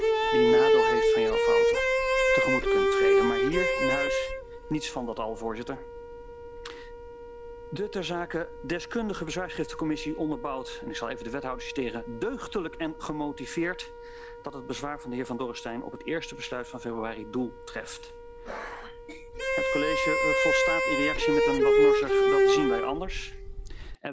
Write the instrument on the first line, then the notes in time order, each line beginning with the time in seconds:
violin
0.00 A4
1.31 A#4
1.74 C5
2.63 G4
3.52 C5
4.40 A#4
19.40 C5
21.19 A#4
21.59 G#4
22.07 G4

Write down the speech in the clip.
die nadeel heeft van jouw fouten tegemoet kunt treden. Maar hier in huis niets van dat al, voorzitter. De ter zake deskundige bezwaarschriftencommissie onderbouwt, en ik zal even de wethouder citeren, deugdelijk en gemotiveerd dat het bezwaar van de heer Van Dorrestein op het eerste besluit van februari doel treft. Het college uh, volstaat in reactie met een wat norsig, dat zien wij anders en